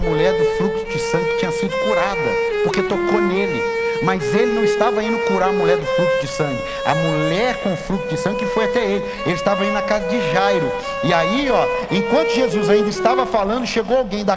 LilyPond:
\new Staff \with { instrumentName = "violin" } { \time 4/4 \tempo 4 = 144 a'2 ais'2 | c''4 ais'4 gis'8 fis'8 f'4 | ais'2 gis'2 | ais'4 gis'4 c''4 cis''4~ |
cis''2. b'4~ | b'2 cis''2 | b'2 cis''4. b'8~ | b'8 ais'4. gis'4 fis'4 | }